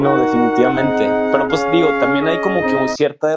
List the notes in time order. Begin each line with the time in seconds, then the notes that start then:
0.00 D#4 F#4 A#4 F#5
0.75 C4 D#4 G#4
1.48 C#4 F5
2.22 D#5
2.60 C4 D#4